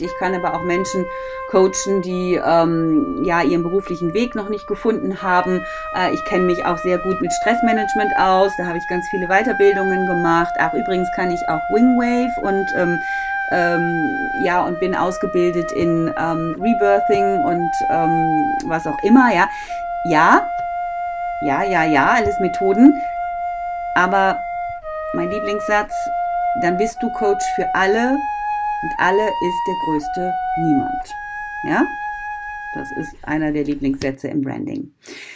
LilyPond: \new Staff \with { instrumentName = "flute" } { \time 4/4 \tempo 4 = 58 c''2 d''2~ | d''4 dis''2 f''8 g''8 | gis''4 g''4 f''2 | g''2 dis''2 |
f''4 g''4 gis''4 f''4~ | f''1 | dis''4 f''4 fis''4 gis''4 | ais''4 fis''4 gis''2 | }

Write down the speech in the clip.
Ich kann aber auch Menschen coachen, die ähm, ja ihren beruflichen Weg noch nicht gefunden haben. Äh, ich kenne mich auch sehr gut mit Stressmanagement aus. Da habe ich ganz viele Weiterbildungen gemacht. Ach, übrigens kann ich auch Wingwave und ähm, ähm, ja, und bin ausgebildet in ähm, Rebirthing und ähm, was auch immer, ja. Ja, ja, ja, ja, alles Methoden. Aber mein Lieblingssatz, dann bist du Coach für alle und alle ist der größte Niemand. Ja, das ist einer der Lieblingssätze im Branding.